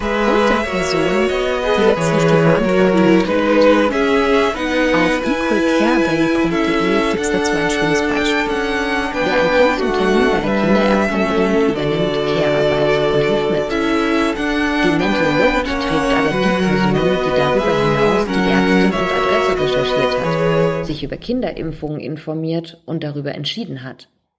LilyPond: <<
  \new Staff \with { instrumentName = "violin" } { \time 4/4 \tempo 4 = 92 e''2 dis''4 cis''4~ | cis''4 b'4 e''4 fis''4 | gis''2 e''4 fis''4~ | fis''8 g''8 fis''4 g''4 fis''4 |
e''2 d''2~ | d''4 e''4 fis''4 g''4 | fis''2 dis''4 e''4 | fis''4 e''4 dis''4 cis''4 | }
  \new Staff \with { instrumentName = "violin" } { \time 4/4 b'4 cis''4. b'4. | ais'4 b'4 gis'4 b'4~ | b'2 a'2~ | a'2 b'4 fis'4 |
b'4 a'2.~ | a'2. b'4 | cis''4 b'8 ais'8 b'2 | ais'4 cis''4 b'2 | }
  \new Staff \with { instrumentName = "viola" } { \time 4/4 gis'4 fis'4. gis'16 a'16 gis'4 | fis'8 e'8 dis'4 cis'4 dis'4 | e'2. d'4~ | d'1~ |
d'4 cis'4 fis'2~ | fis'4 e'4 d'2 | cis'4 fis'2 gis'4 | cis'4 fis'2 gis'4 | }
  \new Staff \with { instrumentName = "cello" } { \time 4/4 gis4 ais4 b4 e4 | fis4 gis4 cis'4 b4 | e'2 cis'4 d'4~ | d'4 cis'4 b4 a4 |
g4 a4 d2~ | d4 cis'4 d'4 b4 | ais4 fis4 b4 gis4 | fis4 ais4 b4 e4 | }
>>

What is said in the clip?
und der Person, die letztlich die Verantwortung trägt. Auf equalcareday.de gibt's dazu ein schönes Beispiel. Wer ein Kind zum Termin bei der Kinderärztin bringt, übernimmt Care-Arbeit und hilft mit. Die Mental Load trägt aber die Person, die darüber hinaus die Ärztin und Adresse recherchiert hat, sich über Kinderimpfungen informiert und darüber entschieden hat,